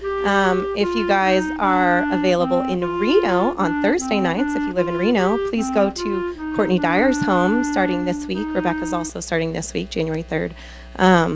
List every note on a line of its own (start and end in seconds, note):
0.00 0.79 G4
0.79 1.18 F4
1.19 1.59 D#4
1.60 2.36 D4
2.36 2.75 C4
2.79 3.56 F4
3.56 3.95 D4
3.96 4.33 C4
4.33 4.73 D4
4.74 5.14 F4
5.14 5.53 G4
5.53 5.92 C4
5.95 6.34 F4
6.34 6.74 D#4
6.74 8.30 D4
8.30 9.09 D#4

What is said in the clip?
Um, if you guys are available in Reno on Thursday nights, if you live in Reno, please go to Courtney Dyer's home starting this week. Rebecca's also starting this week, January 3rd.